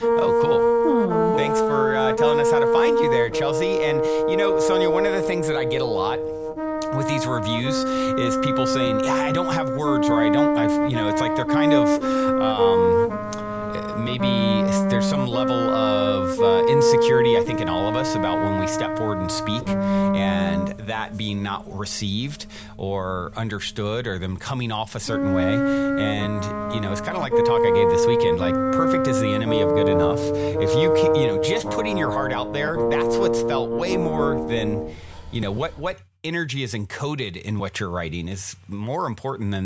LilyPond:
\new Staff \with { instrumentName = "bassoon" } { \time 4/4 \tempo 4 = 55 ais4 a4 ais4 dis4~ | dis2 dis'4 c'4~ | c'4 d'4 dis'8 d'8 c'8 ais8 | gis4 g4 c'4 ais4 |
dis'2 g4 gis4~ | gis2. cis'4 | gis4 ais4 c'4 d4 | dis4 gis,4 ais,4 dis,4 | }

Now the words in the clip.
Oh, cool. Oh, cool. Thanks for uh, telling us how to find you there, Chelsea. And, you know, Sonia, one of the things that I get a lot with these reviews is people saying, "Yeah, I don't have words," or "I don't," I, you know, it's like they're kind of. Um, maybe there's some level of uh, insecurity, I think, in all of us about when we step forward and speak, and that being not received or understood, or them coming off a certain way. And you know, it's kind of like the talk I gave this weekend. Like, perfect is the enemy of good enough. If you, you know, just putting your heart out there, that's what's felt way more than you know what what energy is encoded in what you're writing is more important than